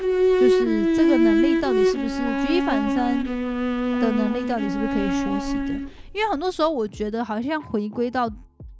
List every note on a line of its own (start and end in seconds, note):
0.00 0.65 F#4
0.65 1.63 E4
1.64 1.93 F#4
1.93 3.24 C#4
3.26 4.56 B3
4.57 5.87 C#4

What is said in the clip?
就是这个能力到底是不是举一反三的能力，到底是不是可以学习的？因为很多时候我觉得好像回归到。